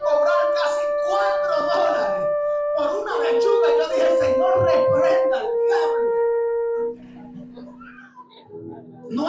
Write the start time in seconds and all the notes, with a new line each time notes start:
0.00 D5
3.10 A#4
3.89 C5
5.43 A#4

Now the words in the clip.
cobrar casi 4 dólares por una lechuga, yo dije, Señor, reprenda al diablo. No